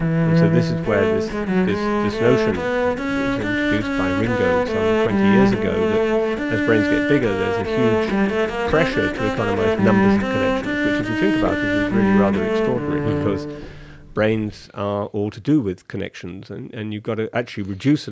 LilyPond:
\new Staff \with { instrumentName = "cello" } { \time 4/4 \tempo 4 = 141 e2 a4 gis8 fis8 | gis4 a4 b4 cis'4 | d'4 cis'4 b4 a4 | g4 a2 d'4~ |
d'4 ais4 a4 g8 a8 | ais8 c'8 d'8 c'8 ais8 a8 g4 | c'4 d'4 dis'4 d'4 | g4 a4 d2 | }